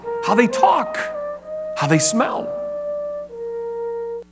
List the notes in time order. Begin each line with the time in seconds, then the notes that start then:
0.03 A#4
0.49 C5
0.69 D#5
1.14 D5
1.41 D#5
2.36 D5
3.29 A#4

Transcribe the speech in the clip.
how they talk, how they smell.